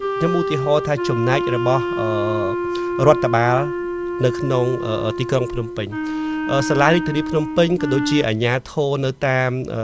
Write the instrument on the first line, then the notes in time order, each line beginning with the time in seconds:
clarinet
0.00 G4
0.94 F4
5.88 D#4
7.76 D4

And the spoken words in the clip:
ខ្ញុំឧទាហរណ៍ថាចំណែករបស់រដ្ឋបាលនៅក្នុងទីក្រុងភ្នំពេញសាលារាជធានីភ្នំពេញក៏ដូចជាអាជ្ញាធរនៅតាម